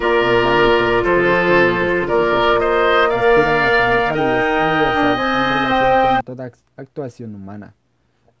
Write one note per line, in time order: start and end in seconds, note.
0.00 1.02 A#3
0.00 3.09 F4
0.00 1.03 A#4
0.00 1.03 D5
1.03 2.08 F3
1.03 2.07 A4
1.03 2.07 C5
2.08 4.17 A#3
2.08 2.59 A#4
2.08 2.59 D5
2.59 3.09 C5
2.59 3.10 D#5
3.09 5.18 A#4
3.09 4.12 D5
3.09 4.14 F5
4.14 4.94 D#4
4.14 6.21 D#5
4.14 5.16 G5
4.94 5.17 D4
5.16 6.20 C4
5.16 6.21 C5
5.16 5.68 G#5
5.69 6.21 G5